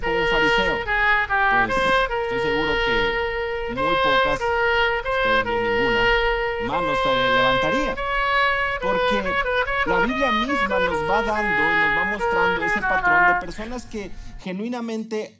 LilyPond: \new Staff \with { instrumentName = "oboe" } { \time 4/4 \tempo 4 = 143 ais'2 gis'4 g'4 | c''4 ais'2.~ | ais'4 c''4. ais'4. | c''4 ais'2. |
c''2. cis''4~ | cis''4 b'4 cis''8 b'8 cis''8 ais'8 | dis''4 cis''8 b'8 ais'4 gis'4~ | gis'4 ais'4 gis'8 fis'8 f'4 | }